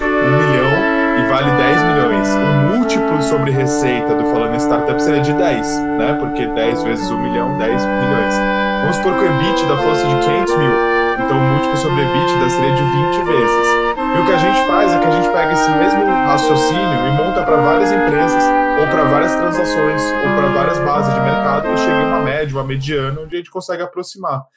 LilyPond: <<
  \new Staff \with { instrumentName = "flute" } { \time 4/4 \tempo 4 = 86 d''4 e''4 fis''4 e''4~ | e''4 fis''2.~ | fis''2 a''4 g''4~ | g''2 f''4 g''4~ |
g''4 a''2 ais''4 | a''8 g''8 f''4 g''2 | f''2 g''4 dis''4 | c''4 d''4 dis''2 | }
  \new Staff \with { instrumentName = "oboe" } { \time 4/4 a'2 d''4 b'4 | a'1~ | a'2. b'4~ | b'4 c''2 d''4 |
c''2. d''4 | c''4. ais'4. c''4~ | c''4 ais'8 gis'8 g'2 | gis'2 ais'4 c''4 | }
  \new Staff \with { instrumentName = "clarinet" } { \time 4/4 fis'4 e'4 d'2 | cis'4 d'2.~ | d'1~ | d'4 e'4 f'2 |
e'4 f'2. | dis'4 f'4 dis'2~ | dis'4 d'2 dis'4~ | dis'4 f'4 ais4 c'4 | }
  \new Staff \with { instrumentName = "bassoon" } { \time 4/4 d'4 cis'4 b8 a8 g4 | a4 d2.~ | d4. e8 fis4 g4~ | g4 c'8 b8 a4 ais4 |
c'4 f2 ais4 | c'4 d'4 dis'8 d'8 c'8 ais8 | gis4 ais4 b4 c'4 | gis4 g8 f8 g4 a4 | }
>>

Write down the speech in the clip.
Um milhão e vale 10 milhões. O múltiplo sobre receita do Falando em Startup seria de 10, né? Porque 10 vezes 1 milhão, 10 milhões. Vamos supor que o EBITDA fosse de 500 mil. Então, o múltiplo sobre EBITDA seria de 20 vezes. E o que a gente faz é que a gente pega esse mesmo raciocínio e monta para várias empresas, ou para várias transações, ou para várias bases de mercado e chega em uma média, uma mediana, onde a gente consegue aproximar.